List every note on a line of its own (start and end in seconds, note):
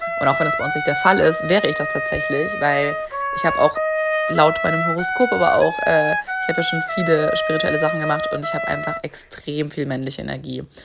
0.00 0.59 E5
0.59 1.22 F#5
1.22 3.10 D#5
3.10 3.73 C#5
3.74 4.34 D#5
4.34 4.97 E5
4.98 5.60 F#5
5.60 6.22 G#5
6.26 6.88 F#5
6.88 7.17 E5
7.17 8.41 D#5
8.41 9.04 E5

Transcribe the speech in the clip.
Und auch wenn das bei uns nicht der Fall ist, wäre ich das tatsächlich, weil ich habe auch laut meinem Horoskop, aber auch, äh, ich habe ja schon viele spirituelle Sachen gemacht und ich habe einfach extrem viel männliche Energie.